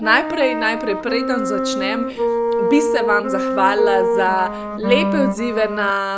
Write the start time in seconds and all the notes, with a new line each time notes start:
0.00 D#4
1.04 C4
2.17 A#3
3.21 C4
3.75 A#3
4.25 G#3
4.82 G3
5.36 G#3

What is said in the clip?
Najprej, najprej, preden začnem bi se vam zahvalila za lepe odzive na